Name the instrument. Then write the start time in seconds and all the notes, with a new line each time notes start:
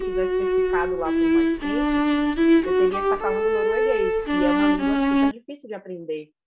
viola
0.00 F#4
1.05 E4
1.61 D4
2.36 E4
2.64 F#4
2.92 G4
3.20 A4
4.26 D4
4.78 C#4